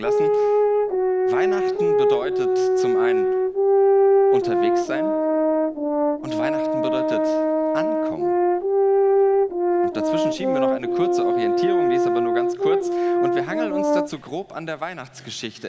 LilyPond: \new Staff \with { instrumentName = "horn" } { \time 4/4 \tempo 4 = 136 gis'2 fis'2 | gis'4 fis'2. | g'2 f'4 dis'4~ | dis'4 d'4 dis'2~ |
dis'2~ dis'8 f'4 g'8~ | g'4. f'4 dis'4 c'8~ | c'8 f'2.~ f'8~ | f'8 g'8 f'4. dis'8 d'4 | }